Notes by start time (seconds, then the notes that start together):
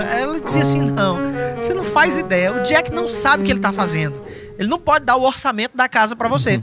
0.00 G#3
0.50 C#3
1.12 C#4
1.33 B3
1.55 A#3
1.81 G#3
2.02 F#3
2.47 B3
2.92 A#3
3.12 G#3
3.33 G3
3.80 G#3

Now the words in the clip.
Ela dizia assim: não, você não faz ideia. O Jack não sabe o que ele tá fazendo. Ele não pode dar o orçamento da casa para você.